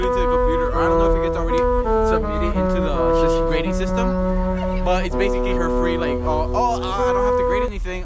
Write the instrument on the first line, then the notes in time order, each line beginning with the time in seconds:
bassoon
0.00 B3
0.72 E3
1.47 B3
1.83 A3
2.22 G#3
2.53 F#3
2.92 E3
3.64 F#3
5.08 B2
6.95 B3